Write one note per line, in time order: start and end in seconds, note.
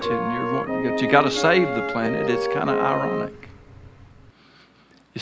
0.00 0.66 A#3
0.00 0.66 F4
0.00 0.65 A#4
0.00 0.66 C#5
0.65 1.32 C4
0.65 1.31 D#4
0.65 1.97 G#4
0.65 1.31 D#5
1.31 1.97 C#4
1.31 2.63 C#4
1.31 2.01 F5
1.98 2.65 A#3
1.98 2.63 G4
1.98 2.28 D#5
2.28 2.61 C#5
2.63 3.29 G#3
2.63 3.31 C4
2.63 3.29 G#4
2.63 3.30 D#5